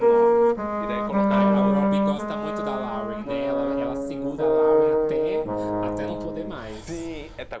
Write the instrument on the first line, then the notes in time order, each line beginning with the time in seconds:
bassoon
0.00 A#3
0.56 G#3
1.11 G3
2.16 G#3
3.24 C#3
4.37 D#3
5.44 G#2